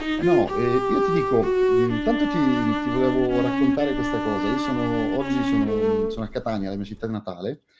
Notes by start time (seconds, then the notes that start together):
0.00 D#4
0.21 F4
0.49 G4
1.43 F#4
1.89 D4
3.29 C#4
3.79 D4
5.19 C#4
5.67 A3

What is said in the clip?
No, eh, io ti dico, intanto ti, ti, volevo raccontare questa cosa. Io sono, oggi sono, sono, a Catania, la mia città natale,